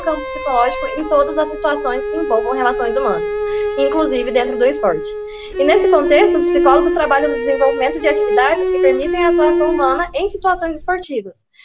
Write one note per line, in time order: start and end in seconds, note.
0.00 1.00 C5
1.01 5.51 G#4
5.53 6.00 F#4
6.00 7.00 F4
7.01 7.99 A#4
7.99 8.49 G#4
8.51 9.01 F#4
9.03 10.03 F4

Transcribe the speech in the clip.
campo psicológico em todas as situações que envolvam relações humanas, inclusive dentro do esporte. E nesse contexto, os psicólogos trabalham no desenvolvimento de atividades que permitem a atuação humana em situações esportivas.